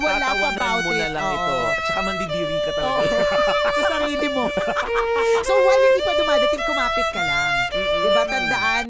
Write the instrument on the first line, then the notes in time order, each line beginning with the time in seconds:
violin
0.00 G5
0.57 F#5
1.18 E5
2.28 D5
4.86 A#4
5.44 C5
5.98 D5
6.57 E5
7.13 F5
7.71 D5
8.27 G5